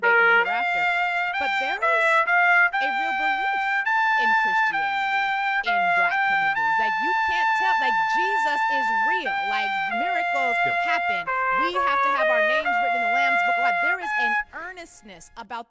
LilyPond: \new Staff \with { instrumentName = "trumpet" } { \time 4/4 \tempo 4 = 133 ais'4 f''2 g''4 | e''4 f''4 g''2~ | g''8 a''2 g''4.~ | g''8 f''4 g''4 a''4.~ |
a''1~ | a''8 g''4. f''2~ | f''4 c''4 cis''4 dis''4 | f''2. gis''4 | }